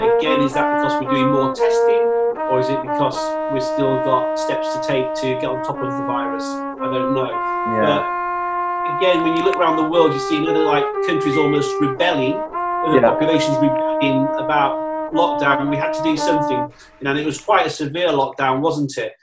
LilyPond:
\new Staff \with { instrumentName = "trombone" } { \time 4/4 \tempo 4 = 115 ais8 c'8 d'4 c'4 ais4~ | ais8 dis'4 d'8 dis'2~ | dis'2. cis'4~ | cis'4 c'4 f'2~ |
f'2. g'4 | gis'4 g'2 dis'4 | f'4 dis'2.~ | dis'4 d'4 dis'4 d'4 | }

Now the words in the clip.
Again, is that because we're doing more testing, or is it because we've still got steps to take to get on top of the virus? I don't know yeah, But again, when you look around the world, you see other like countries almost rebelling, other Yeah. populations rebelling about lockdown. We had to do something, you know, and it was quite a severe lockdown, wasn't it?